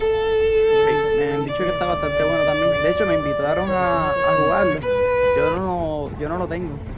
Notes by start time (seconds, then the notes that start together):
0.00 A4
1.47 D5
3.67 C#5
4.82 B4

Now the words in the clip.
me han dicho que está bastante bueno también. De hecho, me invitaron a, jugarlo. Yo no, yo no lo tengo,